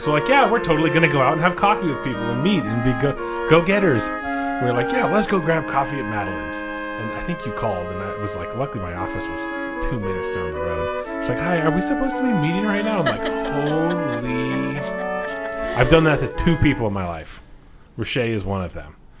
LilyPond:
<<
  \new Staff \with { instrumentName = "flute" } { \time 4/4 \tempo 4 = 114 cis''4 c''2 cis''4 | dis''2 cis''4 dis''4 | f''4 g''4 gis''2~ | gis''2 dis''2~ |
dis''4 cis''2. | d''4 e''4 fis''2 | e''2 d''4 cis''4 | d''4 e''4 d''8 b'4. | }
  \new Staff \with { instrumentName = "oboe" } { \time 4/4 ais'4 a'2 ais'4~ | ais'4 gis'4 ais'4 gis'4~ | gis'4 ais'4 c''2~ | c''1~ |
c''4 gis'2 cis''4 | b'4 a'2 b'4~ | b'4 a'8 g'8 fis'8 gis'8 a'4~ | a'2. gis'4 | }
  \new Staff \with { instrumentName = "clarinet" } { \time 4/4 f'1 | dis'8 cis'8 c'4 f'4 dis'4 | cis'2 dis'2~ | dis'2 gis'2~ |
gis'4 e'2 fis'4~ | fis'4 e'4 d'2~ | d'4 cis'4 d'4 e'4 | a8 b8 cis'8 a8 fis'4 e'8 d'8 | }
  \new Staff \with { instrumentName = "bassoon" } { \time 4/4 ais4 f2 ais8 gis8 | g4 gis4 ais4 c'4 | cis'4 ais4 gis2~ | gis1~ |
gis4 cis4 cis'8 b8 ais4 | b4 cis'4 d'4 b4 | g4 a4 b4 a8 g8 | fis4 cis4 d4 e4 | }
>>